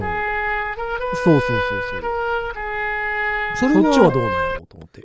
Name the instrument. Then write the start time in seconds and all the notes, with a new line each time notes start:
oboe
0.00 G#4
0.77 A#4
0.99 B4
2.02 A#4
2.55 G#4
3.82 A#4
4.08 C5